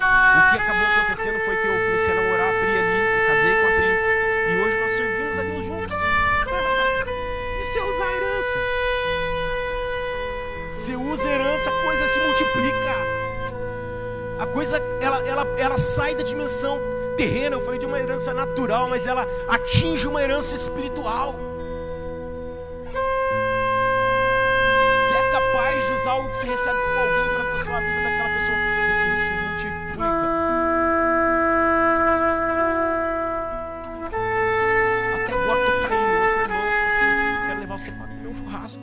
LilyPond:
\new Staff \with { instrumentName = "oboe" } { \time 4/4 \tempo 4 = 51 fis'8 gis'8 a'2.~ | a'4 d''8 c''8 b'2~ | b'4. c''2 b'8~ | b'1~ |
b'2.~ b'8 c''8~ | c''2~ c''8 b'4 gis'8~ | gis'4. e'2~ e'8~ | e'4 a'4 b'8 a'8 gis'4 | }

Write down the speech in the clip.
o que acabou acontecendo foi que eu comecei a namorar a Pri ali, me casei com a Pri, e hoje nós servimos a Deus juntos. Isso é usar a herança. Você usa a herança, a coisa se multiplica. A coisa, ela, ela, ela sai da dimensão terrena. Eu falei de uma herança natural, mas ela atinge uma herança espiritual. Você é capaz de usar algo que você recebe com alguém para abençoar a vida daquela pessoa, e aquilo se multiplica. Até agora estou caindo. Ontem o irmão falou assim: quero levar você para comer um churrasco.